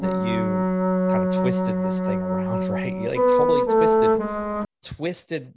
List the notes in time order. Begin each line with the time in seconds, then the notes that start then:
0.00 F#3
3.14 B3
3.66 A3
4.17 G#3